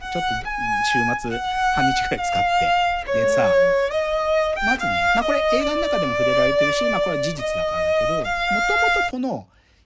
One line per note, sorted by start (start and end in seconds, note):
0.00 0.43 F#5
0.44 1.30 G#5
1.30 2.17 F#5
2.17 3.04 F5
3.06 3.90 C#5
3.90 4.55 D#5
4.56 4.77 G5
4.80 5.21 F5
5.21 5.62 D#5
5.62 7.36 D5
7.38 8.24 D#5
8.24 9.11 F5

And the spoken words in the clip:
ちょっと週末半日くらい使って。でさ、まずね、まあこれ映画の中でも触れられてるし、まあこれは事実だからだけど、もともとこの